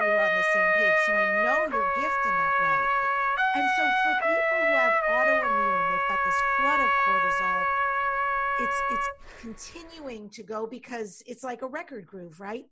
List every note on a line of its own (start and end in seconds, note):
0.00 1.67 D#5
1.71 3.37 C#5
3.37 4.20 F#5
4.21 5.02 E5
5.02 5.42 D#5
5.42 9.17 C#5